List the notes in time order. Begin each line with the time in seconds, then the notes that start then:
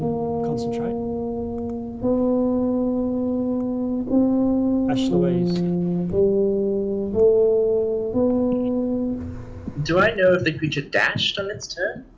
0.00 A#3
2.02 B3
4.10 C4
5.09 F3
6.11 G3
7.13 A3
8.13 B3